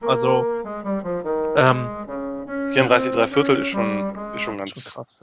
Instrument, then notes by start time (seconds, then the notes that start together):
bassoon
0.01 A#3
0.64 G#3
0.83 G3
1.03 F3
1.23 D#3
1.65 G#3
2.06 C#3
2.46 C#4
2.88 C4
3.30 C#4
3.72 G3
4.14 G#3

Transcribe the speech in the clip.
Also, ähm, 34 3 Viertel ist schon, ist schon ganz schon krass.